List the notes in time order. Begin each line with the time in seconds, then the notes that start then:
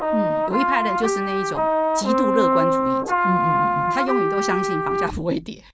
0.00 D#4
0.52 F4
1.03 G4
1.56 D#4
2.04 C4
3.08 F4
4.07 G4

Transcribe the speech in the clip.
嗯，有一派人就是那一种极度乐观主义者。嗯嗯嗯嗯，他永远都相信房价不会跌。